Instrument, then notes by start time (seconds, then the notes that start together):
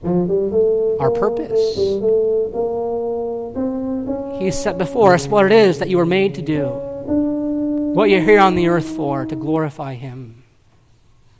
tuba
0.03 F3
0.28 G3
0.51 A3
0.99 A#3
1.49 A3
1.76 G3
2.01 A3
2.53 A#3
3.55 C4
4.06 C#4
5.01 C#3
6.54 C#4
7.07 D4
8.08 D#4